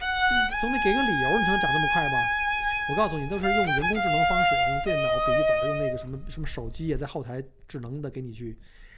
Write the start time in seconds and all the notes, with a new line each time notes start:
0.00 F#5
0.50 G#5
3.42 F5
3.67 G5
3.81 G#5
3.94 F5
4.86 D#5